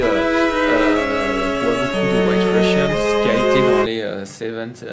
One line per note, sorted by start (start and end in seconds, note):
0.00 0.50 E4
0.00 1.93 G#4
0.00 0.94 B4
0.00 1.92 E5
0.50 0.98 D#4
0.94 1.93 C#4
0.94 2.88 C#5
1.92 2.90 F#3
1.92 2.87 A4
1.92 3.86 D#5
2.87 3.86 G#3
2.87 3.35 G#4
2.87 3.86 C5
3.38 3.86 F#4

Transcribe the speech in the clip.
euh, euh, boit beaucoup de White Russians, qui a été dans les euh, Seven